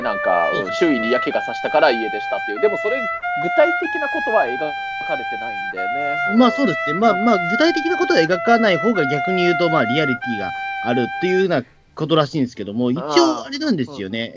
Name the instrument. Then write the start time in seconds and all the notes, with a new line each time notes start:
trumpet
0.00 D5
0.65 E5
1.29 G5
2.55 E5
3.22 F5
3.83 G#5
4.47 G5
5.76 F5
6.36 E5
7.02 F5
7.65 G5
8.30 E5
8.94 F5
10.20 G5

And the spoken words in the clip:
なんか、周囲に嫌気がさしたから家でしたっていう。でもそれ、具体的なことは描かれてないんだよね。まあそうですね。まあまあ、具体的なことは描かない方が逆に言うと、まあリアリティがあるっていうようなことらしいんですけども、一応あれなんですよね。